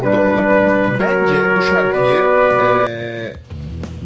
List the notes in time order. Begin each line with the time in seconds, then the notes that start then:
0.00 G3 D4 B4
0.98 F#3 F#4 A#4 C#5
1.92 B3 B4 D5